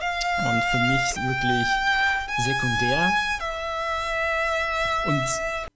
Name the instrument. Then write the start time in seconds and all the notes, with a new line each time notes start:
violin
0.00 F5
1.15 G5
2.27 G#5
3.40 E5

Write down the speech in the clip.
und für mich wirklich sekundär. Und